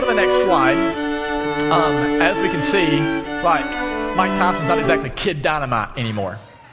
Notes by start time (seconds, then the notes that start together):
0.00 B3 F#4 B4 D5
0.45 C#4 E4 E5
0.60 A4
0.93 D4 F#5
1.43 D3
1.86 D4
2.32 C#4 E4 A5
2.54 D4
2.77 E4
2.98 G5
3.25 D4 F#5
3.48 C#4
3.70 B3 B4
3.89 A3
4.14 G3 E5
4.60 A3 C#4 A4
4.83 G4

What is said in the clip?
to the next slide. Um, as we can see, like Mike Tyson's not exactly kid dynamite anymore.